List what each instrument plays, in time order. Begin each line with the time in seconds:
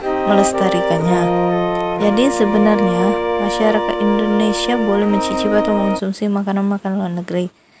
0.00 double bass C4, saxophone D#4, flute G4, clarinet D#5
0.49 saxophone G4, flute A#4, clarinet D5
0.99 double bass F3, saxophone F4, clarinet D#5
1.50 flute A4
1.98 double bass A#3, flute A#4, clarinet D5
5.00 double bass C4, saxophone D#4, clarinet D#5